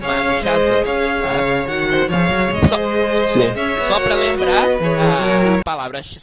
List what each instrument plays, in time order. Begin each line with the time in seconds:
0.00 cello C#4, viola G#4, violin C#5 F5
0.40 cello G#3, violin C5 D#5
0.84 cello C#4, violin C#5 F5
1.24 cello C#3
1.67 cello D#3, viola F#4, violin F#5
1.89 violin C5
2.08 cello F3, viola G#4, violin C#5 F5
2.29 cello F#3
2.51 cello G#3, violin D#5
2.75 violin C5
3.55 cello C#4, violin C#5 E5
3.78 cello B3
3.94 cello A#3, viola F#4, violin F#5
4.16 violin E5
4.37 cello B3, violin B4 D#5
4.79 cello E3, viola G#4, violin C#5
5.18 cello F#3, viola F#4, violin A#4
5.44 viola E4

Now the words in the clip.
mago Shazam, tá? Só, Sim. Só para lembrar, a palavra